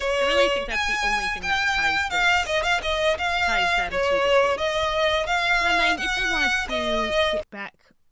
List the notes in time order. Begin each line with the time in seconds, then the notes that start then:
0.00 C#5
0.70 G#5
1.42 G5
2.10 F5
2.45 D#5
2.63 F5
2.82 D#5
3.18 F5
3.91 C#5
4.57 D#5
5.26 F5
5.97 F#5
6.69 D#5